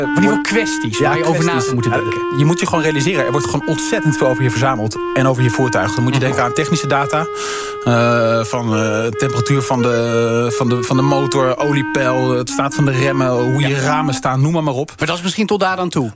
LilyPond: \new Staff \with { instrumentName = "clarinet" } { \time 4/4 \tempo 4 = 135 d'4 dis'4 f'4 g'4 | f'2 dis'4 f'4 | dis'2. f'4 | dis'2 gis'2~ |
gis'2.~ gis'8 ais'8~ | ais'8 gis'4. ais'16 b'16 ais'4 gis'8 | fis'8 f'4. dis'2 | cis'8 dis'8 f'4 dis'8. cis'16 c'4 | }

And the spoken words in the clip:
Maar die wel kwesties waar je over na zou moeten denken. Je moet je gewoon realiseren, er wordt gewoon ontzettend veel over je verzameld en over je voertuig. Dan moet je mhm. denken aan technische data. Uh, van uh, temperatuur van de, van, de, van de motor, oliepeil, het staat van de remmen, hoe je ramen staan, noem maar, maar op. Maar dat is misschien tot daar aan toe.